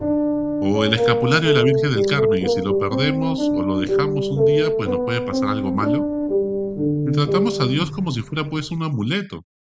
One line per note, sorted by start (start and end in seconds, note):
0.00 0.72 D4
0.72 0.96 C#4
0.96 1.43 A#3
1.43 1.91 A3
1.94 2.16 G3
2.16 2.40 A3
2.43 2.67 A#3
2.67 2.90 G3
2.90 3.37 C4
3.37 3.86 D4
3.87 4.35 G3
4.36 4.85 A3
4.85 5.31 B3
5.31 5.79 C4
5.82 6.28 D4
6.28 6.76 G3
6.76 7.24 D3
7.27 7.75 G3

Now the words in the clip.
o el escapulario de la Virgen del Carmen, y si lo perdemos o lo dejamos un día, pues nos puede pasar algo malo. Y tratamos a Dios como si fuera pues un amuleto,